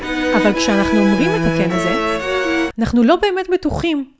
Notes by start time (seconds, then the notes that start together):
0.00 B3 D#4 B4 F#5
0.53 E4 G#5
1.17 E3
1.68 A3 C#5 E5
2.19 A#3 F#4 F#5
2.44 E4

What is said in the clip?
אבל כשאנחנו אומרים את הכן הזה, אנחנו לא באמת בטוחים.